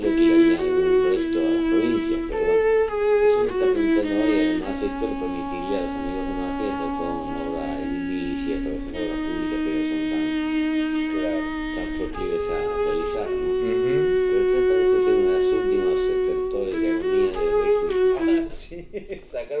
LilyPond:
\new Staff \with { instrumentName = "viola" } { \time 4/4 \tempo 4 = 104 e'4 fis'4 e'2 | a'4 gis'4 fis'8 e'8 dis'4 | cis'1~ | cis'2.~ cis'8 dis'8~ |
dis'1~ | dis'4 gis'2 fis'4~ | fis'1~ | fis'4 e'8 fis'8 gis'4 fis'8 e'8 | }